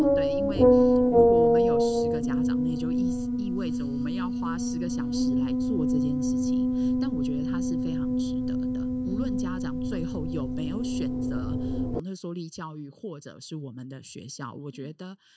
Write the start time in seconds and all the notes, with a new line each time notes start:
0.00 C#4
0.59 B3
1.12 A#3
2.21 B3